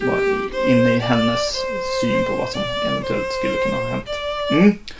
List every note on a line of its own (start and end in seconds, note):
0.00 0.50 G4
0.52 0.99 C5
0.99 1.50 D5
1.53 2.53 C5
2.53 3.02 D5
3.02 4.03 C5
4.06 4.67 D5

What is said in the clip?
Var inne i hennes syn på vad som eventuellt skulle kunna ha hänt. Mm.